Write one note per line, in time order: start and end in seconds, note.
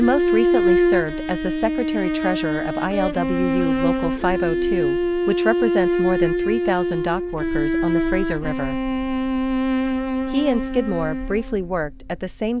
0.00 1.05 F4
1.06 2.90 D#4
2.91 3.13 D4
3.13 4.19 C4
4.21 7.36 F4
7.38 8.41 E4
8.41 11.57 C4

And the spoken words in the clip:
most recently served as the secretary treasurer of ILWU Local 502, which represents more than 3,000 dock workers on the Fraser River. He and Skidmore briefly worked at the same